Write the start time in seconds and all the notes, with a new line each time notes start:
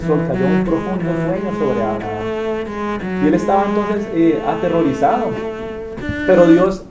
0.01 E3
0.33 F#3
0.67 G#3
1.02 E3
1.34 G#3
2.02 A3
2.66 G#3
3.02 F#3
3.33 G#3
3.97 A3
6.01 D4